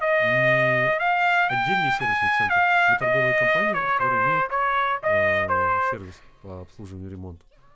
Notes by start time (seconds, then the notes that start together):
0.00 D#5
0.99 F5
1.49 G5
2.00 G#5
2.49 F5
3.00 D#5
3.73 C#5
3.99 C5
4.50 C#5
5.03 D#5
5.48 C5